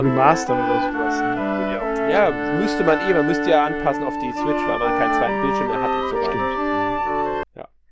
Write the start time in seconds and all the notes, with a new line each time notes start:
0.00 C4 E4 A4 E5
0.26 F#5
0.45 B3 D4 B4 G5
0.91 A3 F#4 F#5
1.35 G3 B4 E5
1.78 A3 C#4 A4
2.22 D3 D4 F#5
3.91 A5
4.33 D4 F4 D5
4.80 A#3 D4 G5
5.04 A3
5.24 G3 G4 A#5
5.67 C4 D#5 A5
6.00 B5
6.11 A#3 D5 A#5
6.38 C4
6.56 D4 A5
7.01 D3 F#4
7.24 C5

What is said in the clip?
ähm, remastern oder sowas. Ne? Die würde ja auch. Ja, müsste man eh. Man müsste ja anpassen auf die Switch, weil man keinen zweiten Bildschirm mehr hat und so weiter. Mhm.